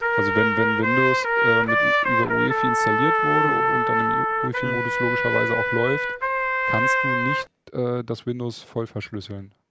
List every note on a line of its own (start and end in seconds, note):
0.01 0.83 A#4
0.83 1.24 C5
1.24 1.65 A#4
1.67 2.05 D5
2.05 2.25 C5
2.29 2.49 A#4
2.49 4.53 A4
4.53 6.18 B4
6.21 7.45 C5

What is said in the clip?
Also wenn, wenn Windows äh, mit, über UEFI installiert wurde Mhm. und dann im UEFI-Modus logischerweise auch läuft, kannst du nicht äh, das Windows voll verschlüsseln.